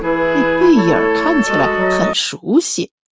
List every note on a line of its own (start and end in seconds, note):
0.00 0.73 E3
0.00 1.43 E4
0.00 0.72 G#4
0.00 0.74 B4
0.73 1.44 A3
0.73 2.13 A4
0.73 1.46 C#5
1.46 1.76 G#3
1.46 2.13 F#4
1.46 2.13 D#5
1.76 2.12 F#3